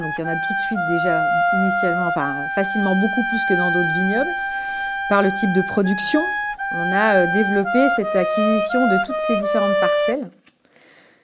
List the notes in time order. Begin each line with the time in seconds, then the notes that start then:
0.00 G#5
0.23 G5
0.74 F5
2.18 G5
5.83 G#5
6.57 G5
7.64 F5
8.00 D#5
8.68 F5
9.07 D#5
9.41 D5